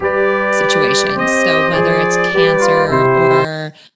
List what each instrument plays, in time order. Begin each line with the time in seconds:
0.00 tuba G3, trombone G4, horn B4, trumpet D5
1.14 tuba C4, horn C5, trumpet D#5
1.73 tuba F3, trombone G#4, trumpet D5
2.32 tuba G3, trombone G4, horn B4
2.60 trombone F4
2.88 tuba C3, trombone E4, horn G4, trumpet C5